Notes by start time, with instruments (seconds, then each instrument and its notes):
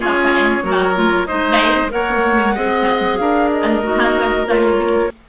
0.00 bassoon C#4, clarinet F4, oboe G#4, flute C#5
0.63 bassoon F#3, clarinet F#4, oboe A#4
0.94 clarinet F4
1.26 bassoon G#3, clarinet D#4, oboe C5, flute D#5
1.88 bassoon A#3, clarinet A#4, oboe C#5, flute F#5
2.54 bassoon C4, clarinet G#4, oboe D#5
3.17 bassoon D4, oboe A#4, flute F5
3.51 flute D#5
3.82 bassoon D#4, clarinet F#4
4.46 bassoon A#3, clarinet F4, flute C#5